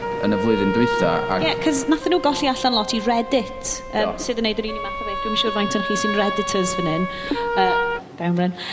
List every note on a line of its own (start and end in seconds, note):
0.00 2.00 A#4
2.00 4.66 C5
4.66 7.33 C#5
7.33 8.00 A#4